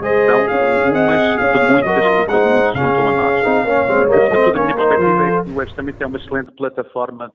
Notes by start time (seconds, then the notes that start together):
0.00 G#3 G#4 C5 D#5
0.47 C#4 C#5 F5
0.92 C4 D#5 F#5
1.37 C#4 C#5 F5
1.81 F#3 F#4 A#4 D#5
2.03 F4
2.27 G#3 D#4 C5 F#5
2.74 C#3 C#4 G#4 F5
3.20 C#4
3.43 C4 D#4
3.64 A#3 C#4 C#5
3.87 G#3 C4
4.06 G3 A#3 D#5
4.30 A3 C4 C5
4.53 A#3 C#4 A#4 C#5
4.77 D#4 C5
4.97 F3 F4
5.24 A4